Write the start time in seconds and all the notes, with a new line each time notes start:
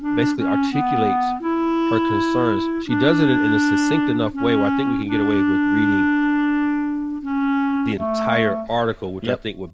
0.00 D4
0.35 C#4
0.71 B3
1.40 E4
2.86 D4
4.32 C#4
5.06 D4
7.22 C#4
7.95 A3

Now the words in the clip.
basically articulates her concerns, she does it in, in a succinct enough way where I think we can get away with reading the entire article, which Yep. I think would